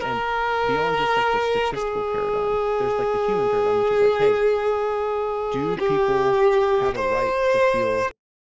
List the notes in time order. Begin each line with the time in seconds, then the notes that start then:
0.00 A#4
1.74 G#4
5.79 G4
6.95 C5